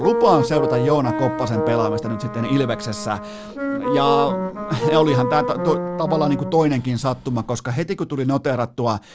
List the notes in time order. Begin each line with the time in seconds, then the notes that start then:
0.00 A#3
0.48 D#3
1.02 D#4
1.51 D#3
2.02 G#3
3.54 C#4
3.82 B3
4.03 A#3
4.26 F#3
4.54 G#3
4.79 A#3
5.04 B3
5.55 F3
6.04 F#3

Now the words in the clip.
Lupaan seurata Joona Koppasen pelaamista nyt sitten Ilveksessä, ja olihan tämä to, tavallaan niin kuin toinenkin sattuma, koska heti kun tuli noterattua